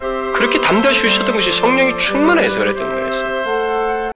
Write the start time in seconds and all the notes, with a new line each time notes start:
0.00 C4 G4 C5 E5
0.32 B3
0.67 A3 A4
1.02 G3
1.37 F3 D5
2.07 G3 G4 B4
2.74 C4 C5 E5
3.44 A3 A4 F#5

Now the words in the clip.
그렇게 담대할 수 있었던 것이 성령이 충만해서 그랬던 거였어요.